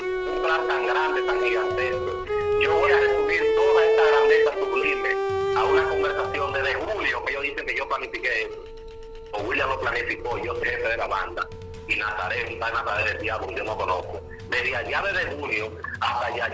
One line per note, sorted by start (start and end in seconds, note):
0.00 2.26 F#4
2.27 3.39 G#4
3.39 4.52 A4
4.53 6.78 G4
6.78 15.27 A4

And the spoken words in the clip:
un plan tan grande, tan gigantesco, yo voy a resumir toda esta grandeza sublime a una conversación desde julio que ellos dicen que yo planifiqué eso. O William lo planificó, yo jefe de la banda. Y Nazaret, tal Nazaret del diablo, yo no conozco desde allá desde junio hasta allá,